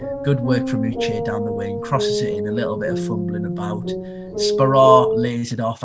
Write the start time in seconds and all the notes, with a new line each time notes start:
0.00 C#4
0.44 C4
0.95 A#3
1.92 G#3
2.86 F3
3.84 F#3
4.33 G#3
4.83 A3